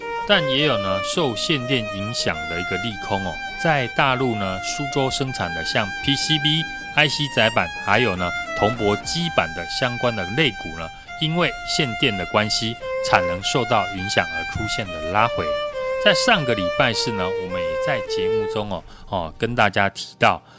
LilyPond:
\new Staff \with { instrumentName = "violin" } { \time 4/4 \tempo 4 = 103 ais'8 c''8 d''4 dis''2 | f''4 g''2 f''4~ | f''4 g''2. | ais''4 gis''4 f''8 e''8 f''8 g''8~ |
g''2. f''4~ | f''2 c''4 f''4 | g''4 f''8 dis''8 d''4 c''4 | d''4 ais'4 c''4 a'4 | }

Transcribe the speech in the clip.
但也有呢受限电影响的一个利空哦，在大陆呢苏州生产的像 PCB、IC 载板，还有呢铜箔基板的相关的类股呢，因为限电的关系，产能受到影响而出现的拉回。在上个礼拜四呢，我们也在节目中哦哦跟大家提到，